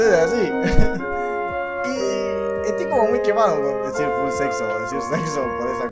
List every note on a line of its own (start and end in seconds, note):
0.00 0.49 A#3
0.00 0.48 C#4
0.00 0.99 A#4
0.00 0.98 F#5
0.48 0.98 C4
0.48 0.97 D#4
0.97 1.96 C#4
0.97 1.94 F4
0.97 1.48 G#4
0.97 1.97 F5
1.48 2.95 C#5
1.94 2.96 G3
1.94 2.93 A#4
1.94 3.93 D#5
2.93 3.93 G#3
2.93 3.91 G#4
2.93 4.91 C5
3.93 4.91 A3
3.93 5.89 F4
3.93 4.92 F5
4.91 5.89 A#3
4.91 5.89 A#4
4.91 5.89 C#5